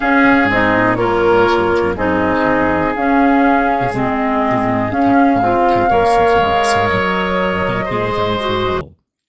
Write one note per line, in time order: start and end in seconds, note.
0.00 0.45 C#4
0.00 0.50 C#4
0.00 0.97 G#4
0.00 0.49 F5
0.50 0.96 C4
0.50 0.97 D#4
0.50 0.95 D#5
0.95 1.94 A#3
0.95 1.95 F4
0.95 1.96 A#4
0.95 1.93 C#5
1.96 2.95 C4
1.96 2.95 D#4
1.96 5.89 G#4
1.96 2.94 D#5
2.95 3.93 C#4
2.95 3.94 C#4
2.95 3.93 F5
3.93 4.91 G#3
3.93 4.90 C4
3.93 4.91 D#5
4.90 5.39 C#4
4.90 5.41 C#4
4.90 6.87 F5
5.42 5.91 C4
5.42 5.89 F4
5.89 6.40 A#3
5.89 7.85 A#4
5.89 7.85 C#5
6.41 6.90 G#3
6.87 7.89 F#3
6.87 8.81 D#5
7.85 8.81 G#3
7.85 8.37 G#4
7.85 8.81 C5
8.39 8.81 F#4